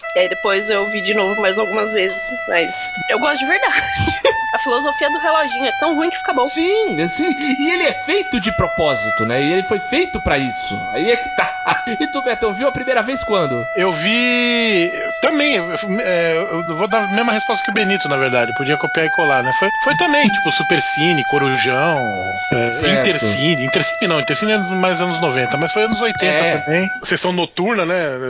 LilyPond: \new Staff \with { instrumentName = "trumpet" } { \time 4/4 \tempo 4 = 71 e''2. fis''4 | g''4 a''4. g''8 fis''4~ | fis''2 e''4 fis''4~ | fis''2.~ fis''8 e''8~ |
e''1 | g''4 fis''4. g''8 a''4 | g''2 fis''4 e''4~ | e''4 fis''2. | }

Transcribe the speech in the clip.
E aí depois eu vi de novo mais algumas vezes, mas eu gosto de verdade. A filosofia do reloginho é tão ruim que fica bom. Sim, sim, e ele é feito de propósito, né? E ele foi feito pra isso. Aí é que tá. E tu, Betão, viu a primeira vez quando? Eu vi. Também, eu, é, eu vou dar a mesma resposta que o Benito, na verdade. Podia copiar e colar, né? Foi, foi também, tipo, Supercine, Corujão, é, Certo. Intercine. Intercine não, Intercine é mais anos 90, mas foi anos 80 É. também. Sessão noturna, né?